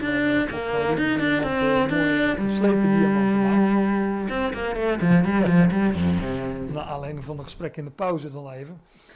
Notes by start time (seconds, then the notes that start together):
0.00 D4
0.50 A#3
0.97 D#4
1.19 D4
1.43 C4
1.89 D4
2.37 G3
4.29 C4
4.53 A#3
4.75 A3
5.01 F3
5.24 G3
5.46 F3
5.71 G3
5.94 F2
6.20 C3